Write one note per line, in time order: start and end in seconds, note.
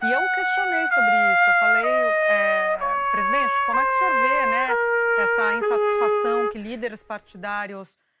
0.00 0.91 F#5
0.91 1.83 F5
1.83 2.77 D#5
2.80 3.73 C#5
3.73 4.67 C5
4.68 5.61 A#4
5.61 6.55 G#4